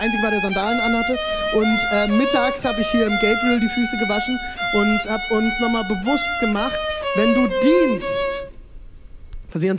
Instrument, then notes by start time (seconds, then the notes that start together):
violin
0.00 G#5
0.50 G5
0.65 F5
1.13 D#5
1.61 F5
2.09 C#5
2.63 D#5
3.08 F5
3.57 F#5
4.56 F5
5.05 F#5
6.05 F5
6.55 D#5
7.02 C#5
7.48 C5
8.00 C#5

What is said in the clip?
Einzige war, der Sandalen anhatte. Und äh, mittags habe ich hier im Gabriel die Füße gewaschen und habe uns nochmal bewusst gemacht, wenn du dienst, passieren